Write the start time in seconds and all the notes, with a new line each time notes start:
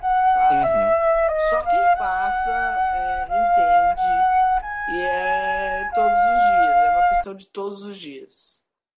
0.00 F#5
0.62 E5
1.28 D#5
1.65 F5
1.95 F#5
3.28 F5
3.94 F#5
4.61 G#5
5.91 F5